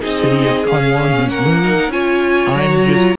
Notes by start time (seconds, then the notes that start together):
0.00 C4 D#4 G#4 D#5
0.65 C#4 F5
1.28 A#3 A#4 F#5
1.63 D#4
1.88 C#4 F4 C#5 G#5
2.53 F#3 F#4 A#5
2.85 F4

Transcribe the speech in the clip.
city of Kunlun has moved. I'm just